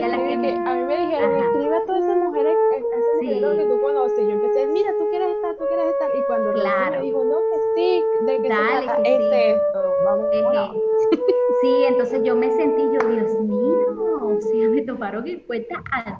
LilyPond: \new Staff \with { instrumentName = "horn" } { \time 4/4 \tempo 4 = 129 f'2~ f'8 ais'4 a'8 | f'4 a'4 ais'4 gis'4~ | gis'1 | cis''2. a'4~ |
a'2. d''4~ | d''4 cis''4 d''4 a'4 | b'2 a'2~ | a'4 b'4 a'8 gis'8 a'4 | }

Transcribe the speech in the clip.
la que que a mí me dijeron, Ajá. escribe a todas esas mujeres, a esas mujeres que tú conoces. Yo empecé, mira, tú quieres estar, tú quieres estar. Y cuando Claro. me dijo, no, que sí, de qué Dale, se trata, que es sí. esto, vamos Es a esto. Sí, entonces yo me sentí, yo, Dios mío, o sea, me tomaron en cuenta a